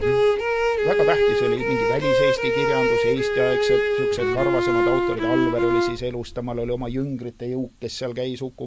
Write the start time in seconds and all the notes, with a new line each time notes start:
0.00 G#4
0.39 A#4
0.77 G#4
1.59 A#4
2.01 C5
2.36 A#4
3.17 G#4
4.19 F#4
4.37 F4
5.18 E4
5.56 F4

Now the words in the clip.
-hmm väga tähtis oli mingi väliseesti kirjandus, Eesti-aegsed niisugused mm -hmm. karvasemad autorid, Alver oli siis elus, temal oli oma jüngrite jõuk, kes seal käis, Uku